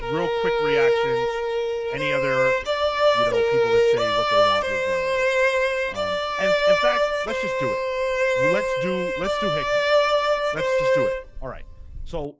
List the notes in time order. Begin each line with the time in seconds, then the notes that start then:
0.00 A#4
1.97 C5
2.65 D5
3.31 A#4
3.97 D5
4.62 C5
5.95 D5
7.28 C5
9.24 D5
10.57 C5